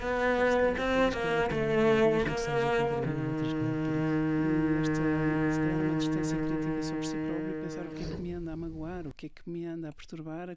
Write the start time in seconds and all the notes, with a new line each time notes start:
0.00 B3
0.77 C4
1.12 A#3
1.50 A3
2.27 A#3
3.05 D#3